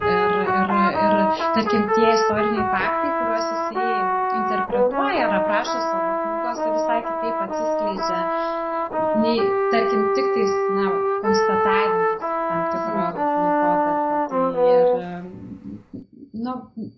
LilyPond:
\new Staff \with { instrumentName = "trombone" } { \time 4/4 \tempo 4 = 128 gis'4 fis'8 f'8 dis'4 e'8 gis'8 | a'4 gis'8 fis'8 e'2 | fis'2 b8 cis'8 dis'4 | e'2 dis'4 e'4 |
dis'4 e'2 dis'4 | g'1 | a'2 e'2 | d'2~ d'8 c'8 b4 | }